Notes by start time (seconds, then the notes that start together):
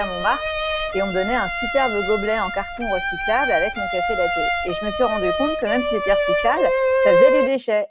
0.00 D#5
0.92 F5
2.80 G5
3.75 F5
4.68 D#5
5.66 D5
6.56 C5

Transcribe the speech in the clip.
à Montmartre. Et on me donnait un superbe gobelet en carton recyclable avec mon café latte. Et je me suis rendu compte que même si c'était recyclable, ça faisait du déchet.